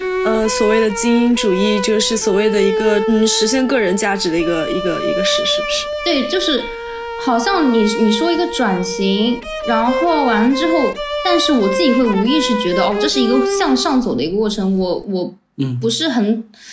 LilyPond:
\new Staff \with { instrumentName = "violin" } { \time 4/4 \tempo 4 = 137 fis'4 b'4 ais'4 b'4~ | b'4 a'2.~ | a'2 d''2~ | d''2. ais'4~ |
ais'1~ | ais'4. dis''8 d''8 c''8 ais'4 | c''4 d''4. c''4 b'16 a'16 | b'4 c''8 gis'8 g'2 | }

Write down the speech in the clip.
呃，所谓的精英主义，就是所谓的一个嗯实现个人价值的一个一个一个事，是不是？对，就是好像你你说一个转型，然后完了之后，但是我自己会无意识觉得，哦，这是一个向上走的一个过程。我我嗯不是很，